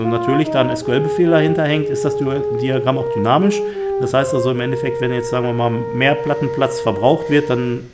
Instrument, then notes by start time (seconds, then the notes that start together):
horn
0.02 F4
0.43 D#4
0.81 G#4
1.23 G4
1.67 G#4
2.91 A#4
3.33 G#4
3.72 G4
4.16 C5
4.54 A#4